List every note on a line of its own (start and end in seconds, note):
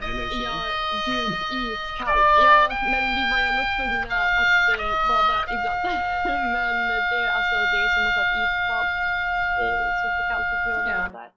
0.01 2.05 D#5
2.06 2.69 D5
2.69 4.05 G5
4.09 4.77 F5
4.78 5.46 D#5
5.46 11.09 F5